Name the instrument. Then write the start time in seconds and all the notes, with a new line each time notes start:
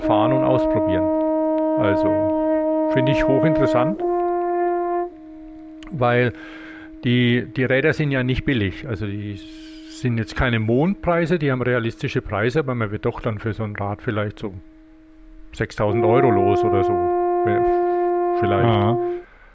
horn
0.00 D#4
3.98 F4
5.09 D#4
15.87 F4